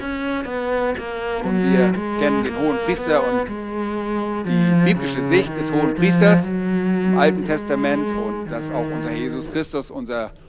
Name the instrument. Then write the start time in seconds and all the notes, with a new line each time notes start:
cello
0.00 C#4
0.44 B3
0.97 A#3
1.44 F#3
1.95 G#3
2.47 A#3
2.96 B3
3.47 G#3
4.45 F3
4.95 C#3
5.46 D#3
5.96 F3
6.43 F#3
7.47 G#3
8.46 D#3